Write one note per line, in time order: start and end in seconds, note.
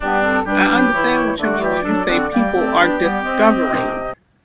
0.00 0.45 G2
0.00 0.21 B3
0.00 0.42 D4
0.00 0.24 G4
0.21 0.44 C4
0.21 0.47 A4
0.44 0.68 G3
0.44 0.92 D4
0.44 1.37 G4
0.44 0.92 B4
0.73 0.92 F#3
0.92 1.37 E3
0.92 1.38 E4
0.92 1.38 C#5
1.37 1.59 D3
1.37 1.81 A3
1.37 1.62 F#4
1.37 3.22 D5
1.59 1.82 E3
1.59 1.83 G4
1.81 2.07 F#3
1.81 2.04 D4
1.81 2.06 A4
2.06 2.31 D3
2.06 2.29 C4
2.06 2.29 F#4
2.30 2.54 G3
2.30 2.53 A#3
2.30 4.14 G4
2.54 2.77 A3
2.54 2.77 C4
2.77 3.01 B3
2.77 3.00 D4
3.01 3.23 G3
3.01 3.22 B3
3.22 4.14 C4
3.22 3.69 C4
3.22 4.14 D#5
3.70 4.14 C3